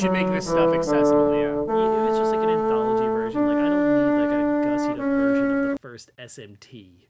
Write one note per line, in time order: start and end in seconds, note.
0.00 0.41 F#3
0.45 0.85 E3
0.85 1.66 D3
1.66 3.31 A3
3.33 4.97 D4
4.97 5.77 C#4